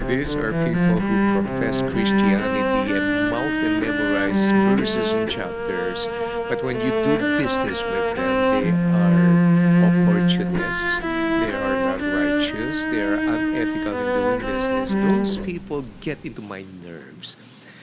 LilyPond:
\new Staff \with { instrumentName = "cello" } { \time 4/4 \tempo 4 = 125 c8 d8 e8 f8 g4 c4 | g4 c'4 d'4 dis'4 | d'4 g4 a4 ais4~ | ais2 a4 d'8 c'8 |
ais4 c'4 f2~ | f2 f'4 e'4 | c'4 d'4 dis'2~ | dis'4 b4 c'4 g4 | }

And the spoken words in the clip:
These are people who profess Christianity and mouth and memorize verses and chapters, but when you do business with them, they are opportunists. Mm. They are not righteous. They are unethical in doing business. Those people get into my nerves.